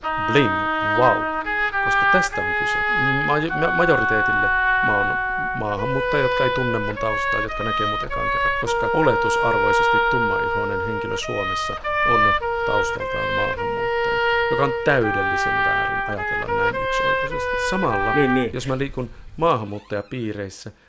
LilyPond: \new Staff \with { instrumentName = "oboe" } { \time 4/4 \tempo 4 = 104 dis'2~ dis'8 gis'8 g'4 | gis'2 fis'2~ | fis'2 b'2 | cis''4 dis''4 cis''4 ais'4~ |
ais'2.~ ais'8 dis''8~ | dis''8 d''4 ais'4 c''4 ais'8~ | ais'2 g'2 | gis'8 ais'8 c''4 b'4 g'4 | }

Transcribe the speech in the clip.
bling, wow, koska tästä on kyse. Majoriteetille Mä oon maahanmuuttaja, jotka ei tunne mun taustaa, jotka näkee mut ekan kerran, koska oletusarvoisesti tummaihoinen henkilö Suomessa on taustaltaan maahanmuuttaja, joka on täydellisen väärin ajatella näin yksioikoisesti. Samalla, niin, niin. jos mä liikun maahanmuuttajapiireissä,